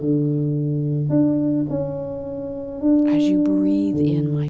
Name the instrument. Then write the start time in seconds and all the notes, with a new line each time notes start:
tuba
0.00 D3
1.09 D4
1.69 C#4
2.80 D4
3.92 D3